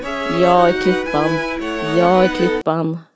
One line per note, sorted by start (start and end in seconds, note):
0.00 0.54 C#4
0.00 0.54 G#4
0.00 0.78 C#5
0.00 0.56 E5
0.54 1.06 D#4
0.54 1.04 F#4
0.54 1.05 F#5
0.83 1.59 B4
1.04 1.82 E4
1.04 1.59 E4
1.04 1.56 G#5
1.59 2.10 A3
1.59 2.11 C#5
1.59 2.61 F#5
1.85 1.98 D#4
1.98 2.10 C#4
2.10 2.61 B3
2.10 2.61 D#4
2.10 2.37 B4
2.37 2.61 A4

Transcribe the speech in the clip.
Jag är klippan, jag är klippan,